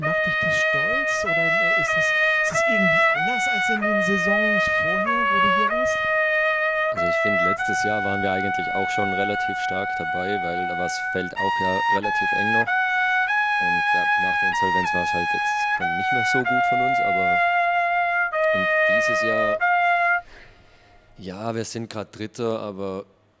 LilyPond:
\new Staff \with { instrumentName = "trumpet" } { \time 4/4 \tempo 4 = 95 dis''2 e''4 dis''4 | e''4 fis''4 dis''2 | cis''4 dis''2 e''4 | fis''1~ |
fis''2 ais''4 gis''4 | fis''4 gis''2 ais''8 gis''8~ | gis''4 fis''4 f''2~ | f''4 dis''2 f''4 | }